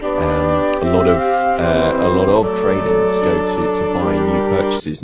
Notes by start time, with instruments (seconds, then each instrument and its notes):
0.00 bassoon B3, viola D4, violin G4, flute D5
0.81 viola C4, bassoon C4, flute E5
1.18 flute F5
1.60 bassoon E3, flute C5
2.40 bassoon F#3, viola A3, violin A4, flute D5
3.21 viola D4
4.00 bassoon G3, violin G4, flute A#4